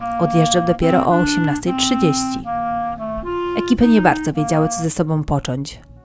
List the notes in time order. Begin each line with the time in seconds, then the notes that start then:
0.00 A#3
0.79 C4
1.07 D4
1.64 C4
2.43 A#3
2.97 A3
3.23 F4
3.77 D#4
4.33 A#3